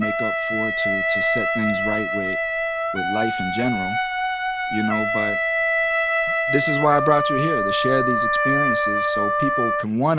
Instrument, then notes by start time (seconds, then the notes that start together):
trumpet
0.00 E5
2.95 F#5
4.90 E5
6.90 D5